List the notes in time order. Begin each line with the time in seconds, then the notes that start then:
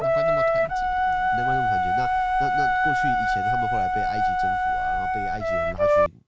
0.00 E5
0.68 F#5
5.39 E5
5.78 D5